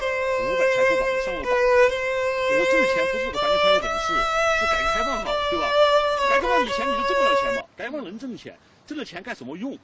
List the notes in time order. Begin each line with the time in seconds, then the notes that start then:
0.00 C5
1.44 B4
1.90 C5
3.33 D5
3.81 E5
5.26 D5
6.17 C#5
6.42 B4
6.68 C#5